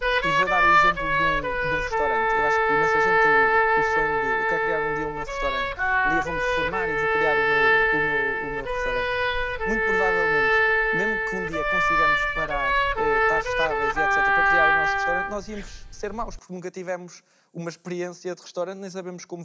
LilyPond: \new Staff \with { instrumentName = "oboe" } { \time 4/4 \tempo 4 = 125 b'8 cis''8 d''4 cis''4 b'4 | a'1~ | a'2. cis''4 | fis'4 b'4 a'2~ |
a'2 b'2 | a'1 | d''2 cis''4 a'4 | b'8 a'8 g'2. | }